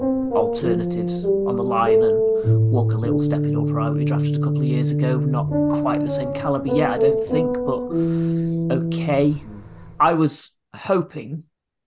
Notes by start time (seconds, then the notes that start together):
0.00 C4
0.30 A#3
0.62 F3
1.22 G3
1.84 A3
2.44 A2
3.02 D3
5.50 D4
6.06 C#4
6.67 B3
6.96 A3
7.30 B3
7.90 E3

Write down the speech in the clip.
alternatives on the line. And Walker Little step stepping up right. We drafted a couple of years ago, not quite the same caliber yet, I don't think, but okay. Mm. I was hoping